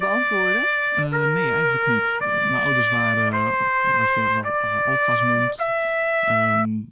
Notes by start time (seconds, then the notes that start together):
0.00 D5
1.11 A#4
2.20 D5
3.32 C5
4.44 D5
5.59 E5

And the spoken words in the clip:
beantwoorden? Uh, nee, eigenlijk niet. Mijn ouders waren wat je wel uh, alfa's noemt. Um,